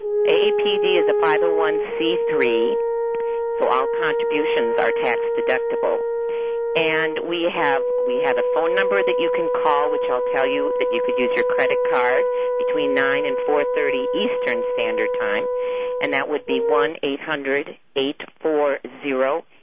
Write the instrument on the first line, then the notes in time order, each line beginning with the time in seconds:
horn
0.00 G#4
1.87 A#4
7.53 B4
16.47 A#4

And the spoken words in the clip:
AAPD is a 501c3, so all contributions are tax deductible. And we have we have a phone number that you can call, which I'll tell you that you could use your credit card between nine and four thirty Eastern Standard Time, and that would be one eight hundred eight four zero